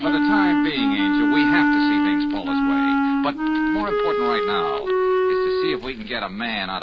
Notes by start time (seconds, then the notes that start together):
0.00 D4
0.72 C#4
0.95 D4
2.41 C#4
3.34 D#4
3.86 G#4
4.82 F#4